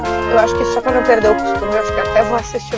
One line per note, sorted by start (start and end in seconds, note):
0.00 0.40 A3
0.00 0.82 F4
0.00 0.42 C5
0.00 0.21 F5
0.24 0.40 D#5
0.40 0.82 A#3
0.40 0.82 A#4
0.40 0.80 C#5
0.81 1.20 C4
0.81 1.19 D#4
0.81 1.41 G#4
0.81 1.21 D#5
1.19 1.60 C#4
1.19 1.39 F4
1.19 1.59 F5
1.41 1.59 G4
1.41 1.61 A#4
1.59 2.39 G#3
1.59 2.39 G#4
1.59 2.39 C5
1.59 2.39 D#5